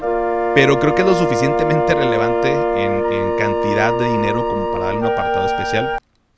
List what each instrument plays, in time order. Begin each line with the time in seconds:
0.00 bassoon A#3, clarinet F4, oboe D5, flute F5
3.02 flute A#5
5.00 clarinet A#4, flute G5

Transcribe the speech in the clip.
Pero creo que es lo suficientemente relevante en, en, cantidad de dinero como para darle un apartado especial.